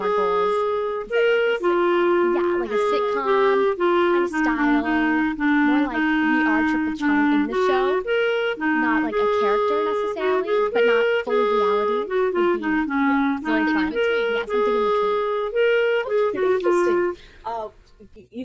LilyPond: \new Staff \with { instrumentName = "clarinet" } { \time 4/4 \tempo 4 = 112 gis'2 ais'4 f'4~ | f'4 gis'4 g'4 f'4 | dis'8 d'8 dis'4 d'4 dis'4~ | dis'4 d'4 fis'4 ais'4 |
dis'4 gis'2 fis'8 gis'8 | ais'4 gis'4. fis'8 f'8 dis'8 | cis'4 dis'4 ais'4 gis'4~ | gis'4 ais'4 gis'8 fis'8 f'4 | }